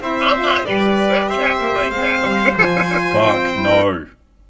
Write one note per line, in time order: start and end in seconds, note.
0.00 0.64 C4
0.00 0.32 E4
0.00 0.66 C5
0.00 0.65 E5
0.33 0.65 F4
0.65 1.32 G3
0.65 1.91 G4
0.65 1.29 B4
0.65 1.28 D5
1.28 1.59 C4
1.28 3.67 C5
1.28 1.90 E5
1.59 1.75 A#3
1.76 1.90 C4
1.90 2.22 G#3
1.90 2.55 C4
1.90 2.54 F5
2.22 2.54 G3
2.56 3.19 F3
2.56 3.52 F4
2.56 3.21 G#5
3.21 3.83 C4
3.21 3.83 G5
3.52 3.83 E4
3.67 3.83 A#4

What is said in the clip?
I'm not using Snapchat like that. Fuck no.